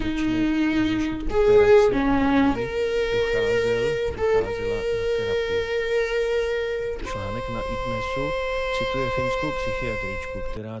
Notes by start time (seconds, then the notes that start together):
0.00 D#4
1.30 G#4
1.91 C#4
2.55 A#4
4.17 A4
4.44 A#4
7.04 C5